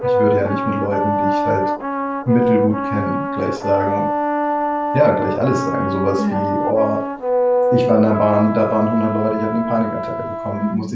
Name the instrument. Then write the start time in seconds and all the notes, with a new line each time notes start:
trombone
0.00 B3
0.46 C#4
0.90 D4
1.81 C#4
2.26 B3
2.70 C#4
3.61 D4
5.40 C#4
6.29 D4
6.74 C#4
7.18 B3
8.11 E4